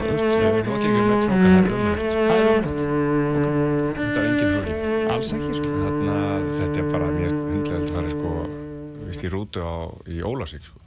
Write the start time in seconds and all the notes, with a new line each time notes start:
0.00 A3
0.65 G#3
1.30 F#3
1.68 G#3
1.97 A3
2.64 D3
3.96 D4
4.64 A3
5.27 D3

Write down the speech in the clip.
Uh, nú ætlum ég ekki um neitt tróka, það er umulett. það er umrætt, ok, Þetta er engin hróki. alls ekki, sko. Þarna, þetta er bara mjög hundlega að fara sko, víst, í rútu á, í Ólásík sko.